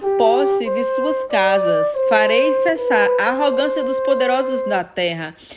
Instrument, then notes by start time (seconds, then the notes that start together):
horn
0.01 G4
0.64 C5
1.29 D5
1.94 C5
2.75 B4
3.23 C5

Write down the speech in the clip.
posse de suas casas. Farei cessar a arrogância dos poderosos da terra,